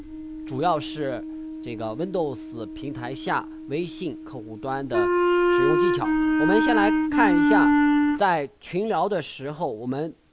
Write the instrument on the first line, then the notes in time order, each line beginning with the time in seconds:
clarinet
0.00 D#4
4.91 F4
6.00 D#4
7.09 D4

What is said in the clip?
主要是 这个 Windows 平台下微信客户端的 使用技巧。我们先来看一下，在群聊的时候，我们